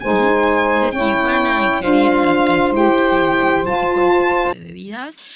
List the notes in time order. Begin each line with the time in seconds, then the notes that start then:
0.00 G#3 D#4 C5 G#5
0.91 C#4 E4 C#5 G5
1.82 D4 F4 C5 F5
2.72 E4 G4 G5
3.65 F4 A5